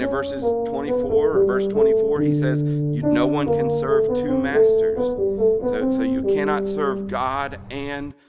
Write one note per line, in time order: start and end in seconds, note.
0.00 0.42 C#4
0.42 0.85 A#3
0.87 1.08 B3
1.09 1.31 A3
1.33 1.73 G3
1.73 2.16 A3
2.16 3.01 D3
3.02 3.45 D4
3.46 3.87 A#3
3.87 4.08 A3
4.09 4.27 B3
4.27 4.49 C4
4.53 4.95 A3
4.96 5.17 B3
5.17 5.38 G3
5.38 5.59 A3
5.62 5.80 B3
5.80 6.23 C4
6.23 7.09 G3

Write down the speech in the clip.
in verses 24 or verse 24, he says, No one can serve two masters. So, so you cannot serve God and